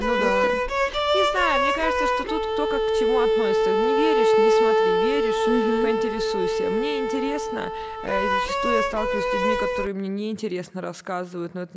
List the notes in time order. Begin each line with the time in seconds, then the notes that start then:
0.01 B4
0.68 C#5
0.93 D5
1.35 C#5
1.80 B4
2.27 A4
8.07 B4
8.48 C#5
8.96 B4